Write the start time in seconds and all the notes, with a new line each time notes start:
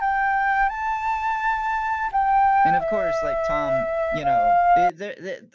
0.00 G5
0.69 A5
2.11 G5
2.79 E5
4.21 F5